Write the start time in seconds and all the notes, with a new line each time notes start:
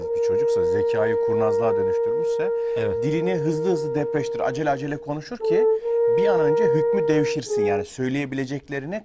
0.00 A#4
5.40 A4
5.81 A#4
7.46 G#4